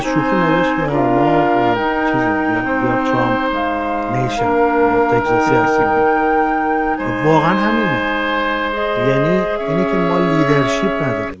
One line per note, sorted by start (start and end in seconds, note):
0.00 0.90 C4
0.00 0.87 D#4
0.00 0.88 C5
0.00 0.89 G#5
0.88 1.77 D4
0.88 1.76 F4
0.88 2.62 A#4
0.95 1.75 F5
1.75 2.64 D#4
1.75 4.39 D#4
1.75 3.49 G5
2.64 3.51 C4
2.64 4.37 C5
3.51 4.37 G#3
3.51 5.24 F5
4.37 5.23 A#3
4.37 5.26 D4
4.37 6.98 A#4
5.23 6.97 D#3
5.23 8.72 D#4
5.23 6.96 G5
6.96 9.59 G#3
6.96 9.58 C5
6.96 8.70 G#5
8.72 11.33 G#4
8.72 9.56 D#5
9.56 11.33 C#4
9.56 11.32 C#5
9.56 11.30 E5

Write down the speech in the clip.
شوخی نوشت و ما چیزیم. we are Trump nation ما تگزاسی هستیم. و واقعا همینه. یعنی اینه که ما leadership نداریم.